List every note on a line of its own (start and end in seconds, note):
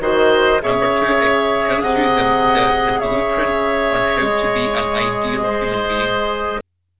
0.00 0.60 D#3
0.00 0.60 F#4
0.00 0.62 C5
0.00 0.61 D#5
0.61 1.81 C#3
0.61 6.61 G#4
0.61 1.82 C#5
0.61 1.81 E5
1.81 3.02 C3
1.81 3.00 D#5
1.81 2.99 F#5
2.99 4.21 C#3
2.99 5.40 C#5
2.99 4.19 E5
4.21 6.61 G#3
4.21 6.61 D#5
5.42 6.61 C5